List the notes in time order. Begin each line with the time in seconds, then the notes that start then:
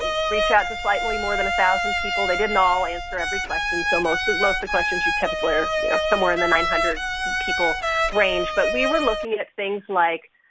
0.00 D#5
0.59 F5
3.17 F#5
3.49 G#5
4.04 F#5
4.66 G#5
5.24 D#5
6.36 E5
6.96 F#5
7.81 E5
8.12 D#5